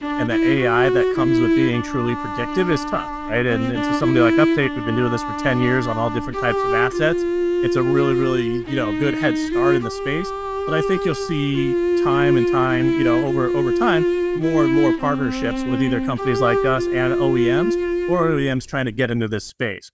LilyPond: \new Staff \with { instrumentName = "viola" } { \time 4/4 \tempo 4 = 104 d'8 e'8 fis'4 e'4 d'4~ | d'2 c'8 d'8 e'4 | d'2. g'4 | f'2. dis'4~ |
dis'8 f'8 g'2. | f'2 e'4 f'4~ | f'4 e'4 c'2 | g'4 f'2. | }